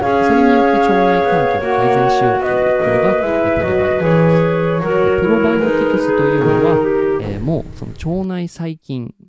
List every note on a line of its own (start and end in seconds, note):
0.00 1.22 C#4
0.00 1.60 G#4
0.00 2.40 C#5
0.00 1.61 F5
1.23 1.61 B3
1.60 2.39 A#3
1.60 3.20 F#4
1.60 2.42 F#5
2.39 2.79 B3
2.39 4.82 B4
2.39 3.21 D#5
2.83 3.22 A#3
3.21 3.62 G#3
3.21 3.62 E4
3.21 3.61 E5
3.61 4.00 F#3
3.61 4.00 F#4
3.61 4.01 D#5
4.00 4.80 E3
4.00 4.80 G#4
4.00 5.59 C#5
4.80 5.59 F#3
4.80 5.21 F#4
4.80 6.02 A#4
5.21 5.61 E4
5.59 6.39 G#3
5.59 7.22 D#4
5.59 6.39 B4
6.04 6.81 G#4
6.42 7.24 D#3
6.42 7.22 A#4
6.81 7.21 G4